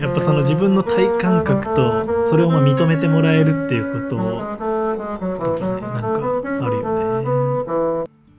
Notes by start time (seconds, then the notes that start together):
0.01 F3
0.84 A#3
1.23 A3
1.44 G3
1.63 A3
2.06 A#3
2.47 C4
2.88 C#4
4.16 F#3
4.36 G#3
4.59 A3
4.97 G#3
5.20 F#3
5.38 E3
5.60 F#3
5.80 G#3
6.00 A3
6.20 B3
6.43 C#4
6.62 B3
6.82 A3
7.23 B3
7.66 E3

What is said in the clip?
やっぱその自分の体感覚とそれをまあ認めてもらえるっていうこととかねなんかあるよね。